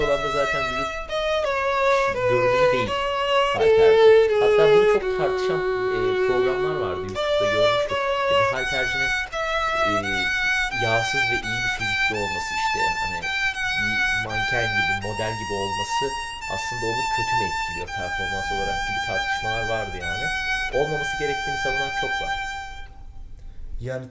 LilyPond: \new Staff \with { instrumentName = "violin" } { \time 4/4 \tempo 4 = 84 e''4. dis''8 cis''4 b'4 | cis''4 a'4 gis'4 fis'4~ | fis'2 d''4 cis''4 | fis''4 e''4 fis''4 g''4 |
fis''8 g''8 a''4. g''8 fis''4 | g''4 ais''2 a''4~ | a''4 g''2. | fis''4 g''2. | }